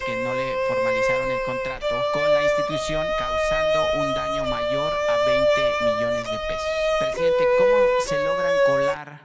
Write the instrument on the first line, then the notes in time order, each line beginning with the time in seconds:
violin
0.00 C5
1.81 D5
2.69 D#5
4.45 D5
6.25 D#5
7.16 B4
8.06 C#5